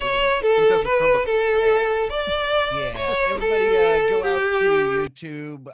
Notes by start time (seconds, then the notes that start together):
0.00 C#5
0.42 A4
0.84 B4
1.25 A4
2.09 D5
2.96 C#5
3.40 A4
4.23 G4